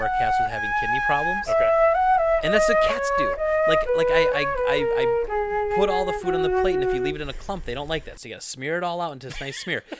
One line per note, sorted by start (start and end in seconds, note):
0.00 0.48 F#5
0.49 1.44 G#5
1.46 1.94 E5
1.94 2.17 F#5
2.17 2.41 E5
2.42 2.88 D#5
2.88 3.35 C#5
3.36 3.84 D#5
3.85 4.32 B4
4.32 4.55 C#5
4.55 4.78 B4
4.78 5.26 A#4
5.27 6.21 G#4
6.21 7.16 F#4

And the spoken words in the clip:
our cats was having kidney problems. Okay. And that's what cats do. Like like I I I, I put all the food on the plate, and if you leave it in a clump, they don't like that. So you got to smear it all out into this nice smear.